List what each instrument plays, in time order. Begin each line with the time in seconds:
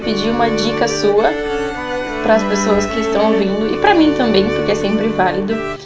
0.00 cello D3, viola A3, violin F#4 D5
0.87 violin G4
1.17 cello D4, viola D4, violin A4 F#5
1.47 cello C#4
1.74 cello B3, violin B4
2.07 cello A3
2.31 cello G3, violin E5
2.88 cello A3, viola C#4, violin A4
3.15 violin D5
3.47 cello D3, viola A3, violin F#4
5.49 violin G4 E5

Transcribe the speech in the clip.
Pedir uma dica sua para as pessoas que estão ouvindo e para mim também, porque é sempre válido.